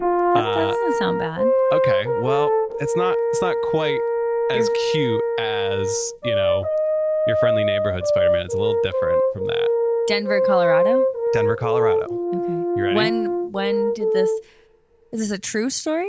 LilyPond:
\new Staff \with { instrumentName = "horn" } { \time 4/4 \tempo 4 = 133 f'4 ais'2 c''4~ | c''8 ais'8 a'4 ais'2~ | ais'1~ | ais'4.~ ais'16 d''4 dis''4~ dis''16~ |
dis''4.~ dis''16 d''4 ais'4 c''16~ | c''8. ais'2 c''4~ c''16~ | c''8. ais'4 a'4 f'4~ f'16~ | f'2 ais'4 a'4 | }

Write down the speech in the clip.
That, Uh, that doesn't sound bad. Okay, well, it's not. It's not quite as You're- cute as you know your friendly neighborhood Spider Man. It's a little different from that. Denver, Colorado. Denver, Colorado. Okay. You ready? When when did this? Is this a true story?